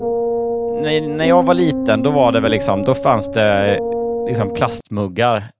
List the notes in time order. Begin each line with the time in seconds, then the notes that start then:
0.00 A#3
1.22 C4
2.44 C#4
3.60 A#3